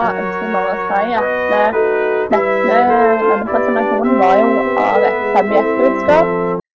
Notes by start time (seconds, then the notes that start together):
0.00 F#3 F#4 A#4 C#5
1.13 B3 B4 D#5
1.71 A3 D#4 F#4 B4
2.29 G3 E4 B4 E5
2.86 A3 A4 C5
3.20 F4
3.45 B3 E4 G4 D5
3.74 D4
4.03 C4 E5
4.64 B3
4.90 A3 B3 B4
5.19 G#3
5.47 A3 C4 E4
5.76 G3
6.04 F3 A4